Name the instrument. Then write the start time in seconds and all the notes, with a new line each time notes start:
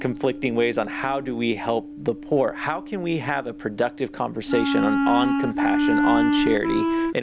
clarinet
0.00 D4
4.47 C#4
5.54 D4
6.60 E4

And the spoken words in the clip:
conflicting ways on how do we help the poor. How can we have a productive conversation on, on compassion, on charity, in